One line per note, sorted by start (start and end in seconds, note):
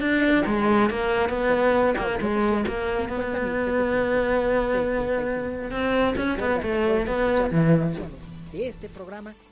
0.00 0.44 D4
0.46 0.89 G#3
0.89 1.29 A#3
1.29 1.95 B3
1.97 2.19 A#3
2.20 2.65 G#3
2.67 3.08 A#3
3.08 5.70 B3
5.70 6.14 C4
6.16 6.39 C#4
6.39 6.61 B3
6.62 7.06 A3
7.06 7.50 B3
7.51 7.95 E3